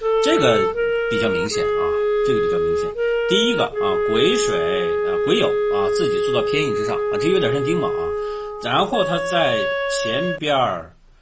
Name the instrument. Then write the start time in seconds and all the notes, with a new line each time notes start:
clarinet
0.00 A4
0.74 A#4
1.50 G#4
2.94 A#4
3.72 G#4
8.90 C#5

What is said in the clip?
这个比较明显啊，这个比较明显。第一个啊，癸水啊，癸酉啊，自己坐到偏印之上啊，这有点像丁卯啊。然后他在前边儿